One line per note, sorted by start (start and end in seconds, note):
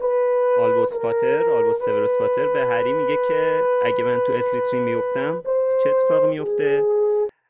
0.00 0.91 B4
0.91 1.80 A#4
1.80 5.43 B4
5.45 6.36 C5
6.38 7.29 G#4